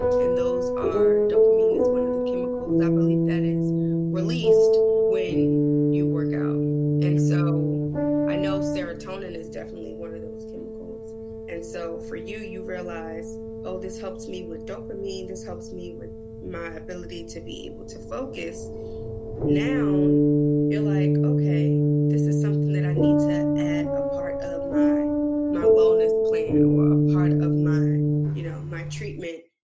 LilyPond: \new Staff \with { instrumentName = "tuba" } { \time 4/4 \tempo 4 = 68 b4 gis8 a8 b4 e4~ | e4 a4 d2~ | d4 d'4 a2~ | a1~ |
a1~ | a2 d2~ | d2 d'4 cis'4 | d'4 a4 d2 | }